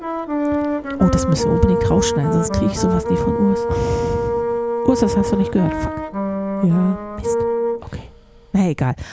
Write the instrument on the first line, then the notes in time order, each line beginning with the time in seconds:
bassoon
0.00 E4
0.27 D4
0.82 C#4
0.98 C4
1.37 A#3
2.21 A3
2.48 G3
2.74 A3
3.03 A#3
5.56 D#4
6.12 G3
6.68 G#3
7.22 A#3